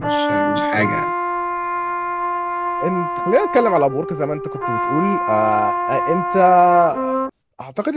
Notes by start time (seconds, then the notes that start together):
0.02 D4
0.79 F4
3.86 G4
4.61 F4
6.94 C4